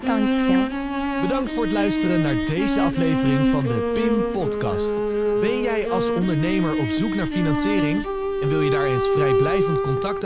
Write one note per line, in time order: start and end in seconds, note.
0.02 0.70 C4
0.70 1.43 C#4
1.46 2.56 D#4
2.56 2.93 C#4
2.94 3.65 C4
3.65 4.38 A#3
4.40 5.85 G#3
5.85 6.22 A#3
6.22 7.31 D#4
7.31 8.04 D4
8.04 10.22 G4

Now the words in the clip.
bedankt, Gel. Bedankt voor het luisteren naar deze aflevering van de PIM Podcast. Ben jij als ondernemer op zoek naar financiering en wil je daar eens vrijblijvend contact